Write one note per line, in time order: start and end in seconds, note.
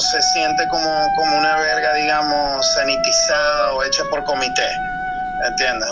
0.00 0.80 F#5
0.80 1.64 G5
1.65 2.48 F#5
2.52 3.30 E5
3.30 3.72 D5
3.77 4.14 C#5
4.14 5.80 F#5